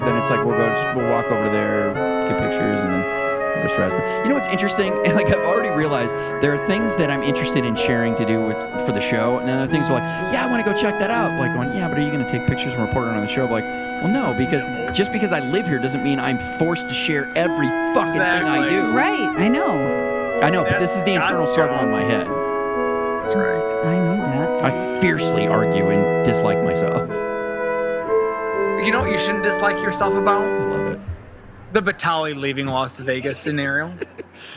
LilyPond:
<<
  \new Staff \with { instrumentName = "trumpet" } { \time 4/4 \tempo 4 = 62 cis''8 dis''8 e''4 fis''4 e''8 dis''8 | e''4 dis''4 cis''2 | fis''2 gis''2 | fis''1~ |
fis''2 gis''4 fis''4 | e''2 dis''4 cis''4 | fis''2 e''2 | b'4 c''4 d''4 b'4 | }
  \new Staff \with { instrumentName = "horn" } { \time 4/4 gis'4 cis''4 dis''4 cis''4~ | cis''4 c''4 gis'2 | cis''4 b'2.~ | b'1~ |
b'1 | cis''2 b'8 a'8 gis'4 | cis''4 b'8 fis'8 gis'2 | b'4 a'2 g'4 | }
  \new Staff \with { instrumentName = "trombone" } { \time 4/4 e'8 fis'8 gis'4 a'8 gis'4. | a'8 fis'8 dis'8 e'16 fis'16 e'2~ | e'4 dis'4 e'2 | dis'1~ |
dis'2 e'4 fis'4 | gis'4 fis'2 e'4~ | e'4 dis'4 b2 | e'2 d'2 | }
  \new Staff \with { instrumentName = "tuba" } { \time 4/4 cis4 cis'4 c'4 cis'4 | fis4 gis4 cis4 cis'8 b8 | ais4 b4 e8 fis8 gis8 e8 | b1~ |
b2 e'4 dis'4 | cis'8 b8 ais4 b8 c'8 cis'8 b8 | a4 b4 e2 | gis4 a8 g8 fis4 g4 | }
>>